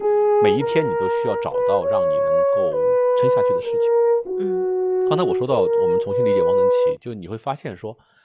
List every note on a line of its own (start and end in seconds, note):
0.00 0.59 G#4
0.59 1.50 A#4
1.51 1.81 B4
1.81 2.71 C#5
2.71 3.62 B4
3.63 4.23 A#4
4.25 5.47 F#4
5.47 6.05 A#4
6.05 6.96 B4